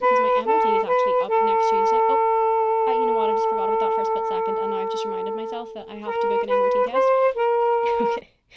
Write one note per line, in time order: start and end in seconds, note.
0.00 0.44 B4
0.44 0.86 A4
0.86 1.27 B4
1.27 6.02 A4
6.05 6.46 A#4
6.46 6.89 B4
6.92 7.34 C5
7.34 8.20 A#4